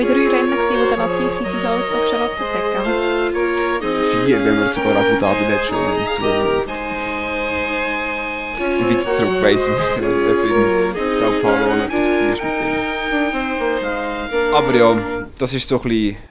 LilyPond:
<<
  \new Staff \with { instrumentName = "oboe" } { \time 4/4 \tempo 4 = 126 cis''2. dis''4~ | dis''2 f''4 cis''4 | dis''4 f''4 g''4 gis''4 | ais''2 gis''2~ |
gis''2. fis''4 | dis''4 cis''2 dis''4 | f''8 fis''8 gis''4 g''2~ | g''4 f''2. | }
  \new Staff \with { instrumentName = "violin" } { \time 4/4 gis'4 ais'8 c''8 cis''2~ | cis''4 c''2 ais'4 | gis'2 ais'4 c''4 | cis''8 dis''16 f''16 dis''8 ais'8 c''2~ |
c''2 cis''2 | c''4 gis'4 ais'4 gis'4~ | gis'4 ais'2. | c''2 ais'2 | }
  \new Staff \with { instrumentName = "viola" } { \time 4/4 f'4. fis'8 gis'4 ais'4~ | ais'4 gis'4 f'2 | dis'4 cis'2 dis'8 gis'8~ | gis'4 g'4 dis'2~ |
dis'2 f'4 fis'4~ | fis'8 gis'8 f'2 dis'4 | cis'8 dis'8 f'4 dis'2~ | dis'2 d'2 | }
  \new Staff \with { instrumentName = "bassoon" } { \time 4/4 cis'8 c'8 ais4 f4 fis4 | dis4 gis4 a4 ais4 | c'4 cis'4 ais4 gis4 | dis'4 dis4 gis2~ |
gis2 cis'8 c'8 ais8 fis8 | gis4 cis'4 ais4 c'4 | cis'4 d'4 dis'4. d'8 | c'8 ais8 gis4 ais2 | }
>>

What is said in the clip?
in drei Rennen, gewesen, wo der Latifi sein Auto geschrottet hat, gell? Vier, wenn man sogar Abu Dhabi letztes Jahr noch dazu nimmt. Und wieder zurück weiß ich nicht, was ob in Mhm. Sao Paulo noch etwas war mit dem. Aber ja, das ist so ein bisschen.